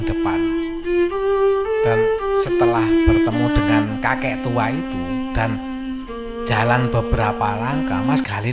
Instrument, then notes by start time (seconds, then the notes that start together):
viola
0.01 E4
0.84 F4
1.10 G4
1.64 A4
2.18 G4
2.47 F4
2.75 E4
3.32 D4
3.86 C4
6.08 A#3
7.69 C4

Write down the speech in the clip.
depan. Dan setelah bertemu dengan kakek tua itu dan jalan beberapa langkah Mas Gali